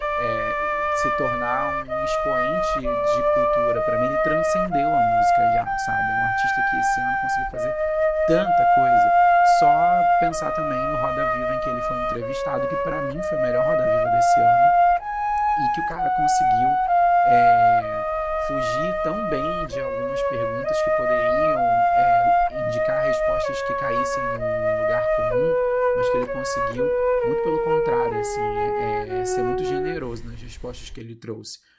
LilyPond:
\new Staff \with { instrumentName = "flute" } { \time 4/4 \tempo 4 = 64 d''2 dis''4 d''4 | dis''4 f''4 g''2 | dis''4 f''2 dis''4~ | dis''4 cis''4 dis''4 f''4 |
gis''4 fis''4 f''4 dis''4~ | dis''4 cis''4 dis''4 f''4 | dis''4 cis''4 dis''4 b'4 | cis''8 b'8 ais'4 gis'4 fis'4 | }